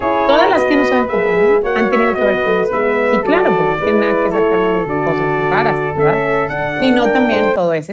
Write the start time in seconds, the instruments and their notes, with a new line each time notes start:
0.00 tuba C#4, horn E4, flute G#4, trumpet C#5
0.27 flute A#4
0.52 tuba B3, horn F#4, flute B4, trumpet D#5
1.08 tuba A#3, horn G#4, trumpet E5
1.35 tuba G#3
1.61 tuba A#3, horn F#4, flute C#5, trumpet F#5
1.91 trumpet E5
2.14 tuba B3, flute B4, trumpet D#5
2.44 tuba A3
2.71 tuba G#3, horn B3, trumpet E5
3.22 tuba F#3, horn F#4, flute A4, trumpet D5
3.80 tuba G#3, horn E4, flute B4
4.31 tuba A3, flute A4, trumpet C#5
4.85 tuba D3, horn F#4, trumpet D5
5.95 tuba A3, horn C#4, trumpet E5
6.48 horn D4, tuba D4, trumpet F#5
6.78 tuba C4
7.02 tuba A#3, flute A#4, trumpet G5
7.30 tuba A3, flute C5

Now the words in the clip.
todas las que han usado en contra mía han tenido que ver con eso. Y claro, porque no tiene nada que sacarme de cosas raras, ¿verdad? Sino también todo eso.